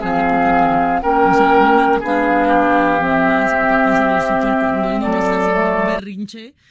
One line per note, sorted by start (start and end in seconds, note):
0.00 1.01 F3
0.00 1.01 C4
0.00 1.00 G#4
0.00 0.99 F5
0.99 2.02 A#3
0.99 2.01 C#4
0.99 2.00 A#4
0.99 1.99 G5
2.00 3.00 B3
2.00 2.98 D4
2.00 2.47 G#4
2.00 3.03 F5
2.47 4.97 G4
2.98 5.48 C4
2.98 5.00 C4
2.98 5.00 E5
5.00 5.99 F#3
5.00 5.99 A4
5.00 5.99 D5
5.51 5.99 A3